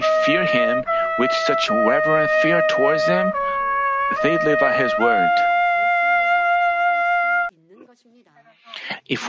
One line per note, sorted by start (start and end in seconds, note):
0.00 0.83 D#5
0.86 1.67 E5
1.67 3.33 D#5
3.33 4.16 C#5
4.16 4.99 D#5
5.00 7.49 F5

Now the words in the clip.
fear Him. With such reverent fear towards Him, they live by His word. If